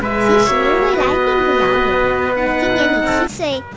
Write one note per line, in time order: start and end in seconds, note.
0.00 0.47 G#3
0.00 0.47 G#4
0.00 0.44 B4
0.00 0.96 E5
0.44 0.93 A#3
0.44 2.33 F#4
0.44 0.91 C#5
0.92 3.03 B3
0.92 3.01 B4
0.92 2.35 D#5
2.35 3.28 D#4
2.35 3.28 F#5
3.03 3.26 C4
3.03 3.28 A4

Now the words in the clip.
其实未来并不遥远。今年你七岁，